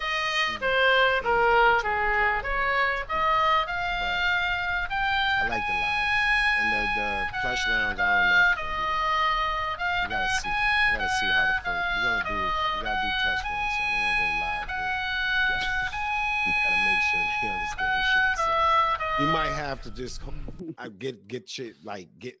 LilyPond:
\new Staff \with { instrumentName = "oboe" } { \time 4/4 \tempo 4 = 98 dis''4 c''4 ais'4 gis'4 | cis''4 dis''4 f''2 | g''4 gis''2. | fis''4 f''4 dis''2 |
f''8 fis''8 gis''4 fis''4 f''4 | dis''4 fis''4 gis''2 | fis''2 gis''2~ | gis''4 fis''4 e''4 dis''4 | }